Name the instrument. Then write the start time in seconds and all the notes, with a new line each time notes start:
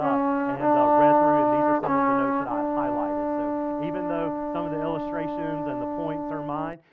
trombone
0.00 C#4
0.59 D4
1.86 C#4
2.47 D4